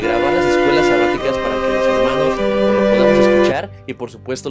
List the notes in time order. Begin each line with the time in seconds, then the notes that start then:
0.00 D4 F4 B4 F5
1.16 C4 G4 C5 D#5
2.36 G3 B4 D5
2.95 F4